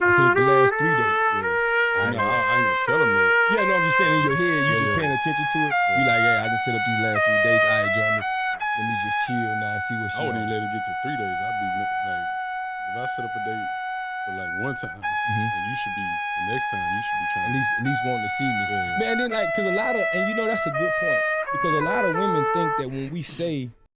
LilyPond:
\new Staff \with { instrumentName = "trumpet" } { \time 4/4 \tempo 4 = 84 f'8 g'8 a'4 ais'4 c''4 | ais'4 c''4 cis''4 gis''4 | f''4 fis''4 dis''4 e''8 fis''8 | gis''4 fis''2.~ |
fis''1~ | fis''4 gis''2.~ | gis''4 fis''2 e''4~ | e''4 dis''4 cis''8 b'8 a'4 | }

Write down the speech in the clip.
I set up the last three dates. Yeah. I ain't- I, I ain't gonna tell them that. Yeah, no, I'm just saying in your head, you Yeah, just yeah. paying attention to it. You like, hey, I didn't set up these last three days. All right, Jeremy, let me just chill now and see what she. I wouldn't even let it get to three days. I'd be like, if I set up a date for like one time, Mhm. like you should be the next time. You should be trying. at least at least wanting to see me. Man, then like because a lot of and you know that's a good point because a lot of women think that when we say